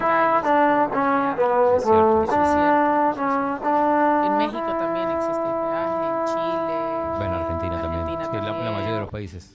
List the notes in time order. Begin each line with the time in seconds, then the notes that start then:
0.00 E4
0.43 D4
0.93 C#4
1.36 B3
1.82 A3
2.30 D4
3.15 C#4
3.63 D4
4.52 E4